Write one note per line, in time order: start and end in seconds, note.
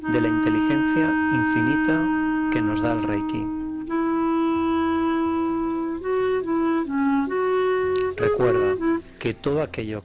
0.00 3.86 D#4
3.87 6.00 E4
6.00 6.42 F#4
6.42 6.85 E4
6.85 7.26 C#4
7.26 8.12 F#4
8.16 8.37 G#4
8.37 8.76 F#4
8.76 8.98 E4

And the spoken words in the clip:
de la inteligencia infinita que nos da el Reiki. Recuerda que todo aquello